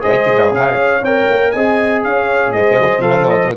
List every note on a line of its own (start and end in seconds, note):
0.00 1.00 G#4
0.00 0.51 C5
0.00 0.52 D#5
0.07 0.50 G#3
0.50 1.00 C#4
0.50 1.51 C#5
0.50 1.04 F5
1.01 1.26 C4
1.01 1.55 A#4
1.01 1.51 G5
1.29 1.54 A#3
1.51 2.04 C4
1.51 3.01 G#4
1.51 2.01 D#5
1.51 2.01 G#5
2.03 2.53 C#4
2.03 2.55 C#5
2.03 2.52 F5
2.52 2.78 G#3
2.52 3.51 C5
2.52 3.01 D#5
2.78 2.99 F#3
2.99 3.49 F3
2.99 3.51 A4
2.99 3.26 F5
3.29 3.51 D#5